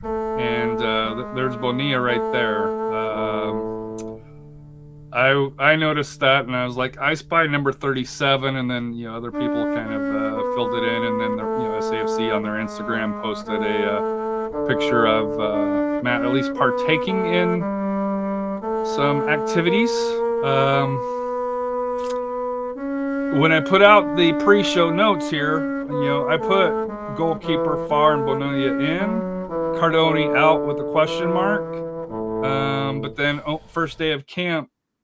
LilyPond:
\new Staff \with { instrumentName = "bassoon" } { \time 4/4 \tempo 4 = 58 a4 gis4 a4 a,4 | d1~ | d4 d'8 cis'8 b4 a4 | gis4 a4 d4 d'8 cis'8 |
b8 a8 g4 a4 ais4 | b2 cis'4 d'4~ | d'8 cis'8 b8 a8 gis8 e8 a8 cis'8 | fis8 e8 d4 e4 a,4 | }